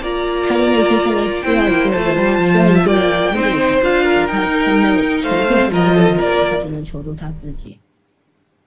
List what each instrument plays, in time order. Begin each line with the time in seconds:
0.00 cello A#3, viola F4, violin D5 A#5
1.41 cello C4, viola E4, violin C5 G5
1.68 cello A#3
1.92 cello A3, viola F4, violin A5
2.16 cello G3
2.38 cello F3
2.75 violin E5
2.86 cello A#3, violin D5 G5
3.33 cello C4, viola D#4, violin C5
3.81 cello D4, viola F4, violin F5
4.04 violin A#4
4.27 cello D#4, viola D#4, violin G5
5.23 cello A3, violin C5 F5
5.47 viola C4
5.69 cello F3, viola F4, violin A#4 D#5
5.95 violin A4
6.15 cello A#3, violin A#4 D5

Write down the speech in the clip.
他的内心现在需要一个人，需要一个人来帮助他，他他没有求助不到任何人，他只能求助他自己，